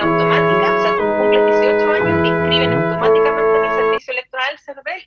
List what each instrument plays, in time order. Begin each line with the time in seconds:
0.00 tuba E3, trombone E4, horn G#4, trumpet C#5
0.50 tuba F#3
0.98 tuba G#3, trombone D#4, trumpet B4
2.00 tuba E3, trombone E4
3.00 tuba A3, horn A4, trumpet C#5